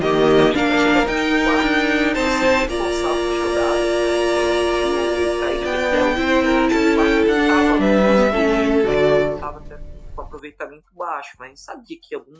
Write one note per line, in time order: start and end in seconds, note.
0.00 0.54 D#3
0.00 0.54 A#3
0.00 0.55 G4
0.00 0.54 D#5
0.54 1.07 A#3
0.54 1.06 D4
0.54 2.14 A#4
0.54 1.07 F5
1.06 2.67 D#4
1.06 1.60 D#4
1.06 2.14 G5
1.62 2.15 D4
2.14 2.67 C4
2.14 2.67 C5
2.14 2.68 A5
2.67 5.62 A#3
2.67 5.90 F4
2.67 6.17 D5
2.67 5.64 A#5
5.64 6.17 B3
5.64 6.69 G5
5.90 6.15 D4
6.15 6.70 C4
6.15 7.35 E4
6.15 6.44 C5
6.44 6.71 A#4
6.69 7.26 C#4
6.69 7.80 A4
6.69 6.96 A5
6.97 7.24 G5
7.26 7.78 D4
7.26 7.80 F#5
7.35 8.02 D4
7.78 8.31 G3
7.78 8.32 B4
7.78 8.86 E5
8.06 8.16 C#4
8.16 8.30 B3
8.32 8.83 A3
8.32 8.83 C#4
8.32 9.39 A4
8.83 9.37 D3
8.83 9.37 F#4
8.83 9.39 D5